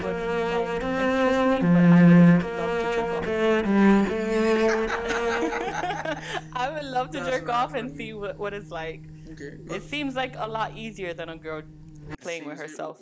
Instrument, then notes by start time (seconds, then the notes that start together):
cello
0.00 A#3
0.81 C4
1.60 F3
2.40 A#3
3.25 A3
3.64 G3
4.08 A3
4.88 A#3
5.66 D#3